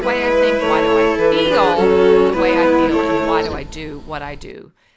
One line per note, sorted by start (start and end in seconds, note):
0.00 0.60 G#3
0.00 1.46 E4
0.00 0.59 B4
0.00 0.88 B4
0.59 1.17 A3
0.59 1.17 C#5
0.88 1.46 A4
1.17 1.75 E3
1.17 1.75 B4
1.48 1.76 D4
1.48 1.76 G#4
1.75 2.33 F#3
1.75 2.34 C#4
1.75 2.34 F#4
1.75 2.32 A4
2.32 2.91 G#3
2.32 2.91 B3
2.32 3.51 E4
2.32 2.90 B4
2.91 3.50 A3
2.91 3.51 A3
2.91 3.49 C#5